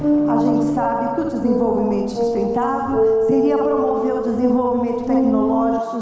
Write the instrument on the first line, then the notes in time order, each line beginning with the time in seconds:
tuba
0.00 D4
0.72 C#4
1.43 B3
2.15 A#3
2.92 A3
4.38 B3
5.06 C4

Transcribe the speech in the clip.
A gente sabe que o desenvolvimento sustentável seria promover o desenvolvimento tecnológico,